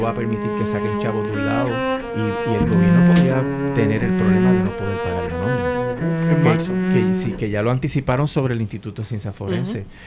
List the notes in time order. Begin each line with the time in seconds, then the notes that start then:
0.00 G#3
1.33 C#4
1.69 C4
2.00 A#3
2.67 F3
3.29 C#3
4.01 F#3
4.66 A#3
5.30 B3
5.99 E3
6.64 F#3